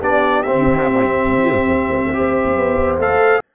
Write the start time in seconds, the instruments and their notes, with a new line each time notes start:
0.00 tuba B3, trombone D4, horn G4, trumpet D5
0.42 trombone C4, tuba C4, trumpet E5
2.13 trombone G4, horn C5
2.57 tuba B3
2.98 tuba A3, trombone A4, trumpet F5